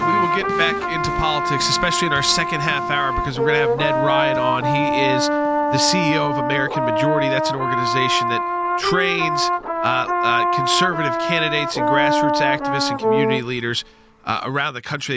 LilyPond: \new Staff \with { instrumentName = "trombone" } { \time 4/4 \tempo 4 = 143 f'4 g'4 f'2~ | f'1 | ais4 dis'2 d'4~ | d'1 |
dis'2 f'2~ | f'4 g'4 f'4 e'4 | f'2 e'2 | d'2 cis'4 a4 | }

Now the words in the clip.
We will get back into politics, especially in our second half hour, because we're going to have Ned Ryan on. He is the CEO of American Majority. That's an organization that trains uh, uh, conservative candidates and grassroots activists and community leaders uh, around the country.